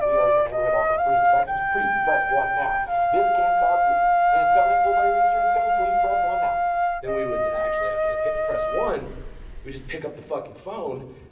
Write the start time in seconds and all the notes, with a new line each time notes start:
0.00 D5
0.50 D#5
0.97 F5
1.46 G5
2.86 F5
7.04 D#5